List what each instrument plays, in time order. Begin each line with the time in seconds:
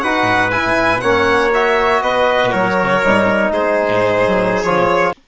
0.00 bassoon D#4, trombone F#4, trumpet B4, violin F#5
0.50 trombone E4, bassoon E4, violin G#5
1.00 bassoon A#3, trombone C#4, trumpet C#5, violin F#5
1.53 trombone F#4, violin E5
2.01 bassoon B3, trumpet B4, violin D#5
2.51 bassoon F#3, trumpet A#4, violin C#5
3.03 bassoon G3, trombone D#4
3.50 bassoon G#3, trumpet G#4, violin C5
4.27 bassoon F#3
4.62 bassoon F3, trombone F4, violin C#5